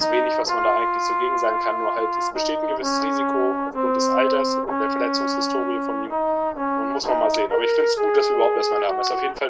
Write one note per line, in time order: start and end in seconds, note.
0.00 0.46 D#4
0.48 2.34 F4
2.34 2.81 D#4
2.81 3.73 C#4
3.73 4.67 C4
4.69 6.09 C#4
6.09 6.55 D#4
6.55 7.02 C#4
7.06 7.50 D#4
7.50 7.96 A#4
7.96 8.88 G#4
8.88 9.35 F#4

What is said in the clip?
es wenig, was man da eigentlich so gegen sagen kann. Nur halt, es besteht ein gewisses Risiko aufgrund des Alters, der Verletzungshistorie von ihm. Und muss man mal sehen. Aber ich finde es gut, dass wir überhaupt erstmal haben. Er ist auf jeden Fall